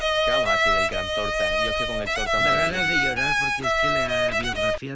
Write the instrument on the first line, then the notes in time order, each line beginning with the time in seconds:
violin
0.00 D#5
0.45 E5
0.91 D#5
2.06 E5
2.16 F#5
2.26 E5
2.73 F#5
3.16 G#5
3.63 E5
4.08 D#5
4.31 E5
4.43 F#5
4.54 D#5